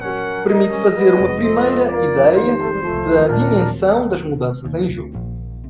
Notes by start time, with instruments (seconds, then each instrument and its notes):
0.00 tuba F#3, trombone C#4, horn A#4, trumpet F#5
0.47 tuba G3, trombone D#4, trumpet D#5
0.69 trombone C#4
0.94 tuba G#3, trombone B3, horn G#4
1.28 horn F#4
1.40 tuba A3, trombone C4, horn F4
1.87 trombone A#3, tuba A#3, trumpet D5
2.35 tuba D#3, horn G4, trumpet C5
2.60 trombone A3
2.72 trombone G3
2.81 tuba F3, trombone A3, horn F4
3.27 tuba A#2, trombone D4, trumpet A#4